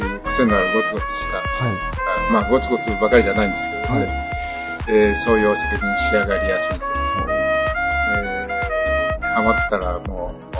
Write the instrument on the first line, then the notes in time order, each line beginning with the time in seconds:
trumpet
0.00 B4
0.24 C#5
0.47 D#5
0.99 C#5
1.96 C5
2.41 F5
4.85 G#5
5.80 F5
6.29 D#5
6.80 C#5
7.26 D#5
7.74 F5
8.22 F#5
8.48 F5
8.69 D#5
9.21 F5